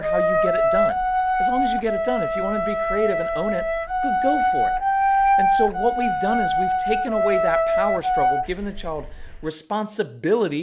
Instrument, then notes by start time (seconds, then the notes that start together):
flute
0.00 D#5
0.44 E5
0.89 F#5
1.85 E5
3.87 F#5
4.79 G5
5.72 F#5
7.07 E5
8.00 F#5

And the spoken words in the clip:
how you get it done. As long as you get it done. If you want to be creative and own it, good, go for it. And so, what we've done is we've taken away that power struggle, given the child responsibility